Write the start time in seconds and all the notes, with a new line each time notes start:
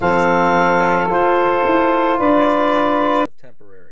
0.00 F3 C4 A4 F5
1.10 F4 C5
1.65 E4
2.17 D4 B4 D5